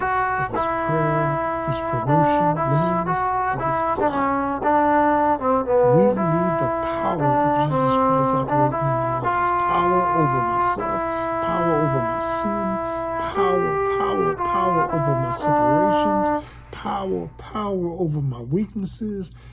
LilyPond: \new Staff \with { instrumentName = "trombone" } { \time 4/4 \tempo 4 = 117 fis'4 e'2. | d'4 e'4 fis'4 e'8. d'16 | cis'4 d'4. c'8 b4 | e'2 d'4 c'4~ |
c'8 d'8 e'4 f'2~ | f'4 e'2.~ | e'2 g'2 | f'4 e'4 d'2 | }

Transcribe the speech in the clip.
of his prayer, of his promotion, listeners, of his power. We need the power of Jesus Christ operating in our lives. Power over myself, power over my sin, power, power, power over my separations, power, power over my weaknesses.